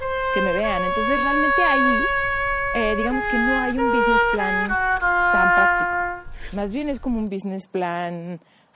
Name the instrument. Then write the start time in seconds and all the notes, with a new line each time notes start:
oboe
0.00 C5
0.62 C#5
3.10 G#4
3.77 A#4
4.38 G#4
4.68 F#4
5.00 F4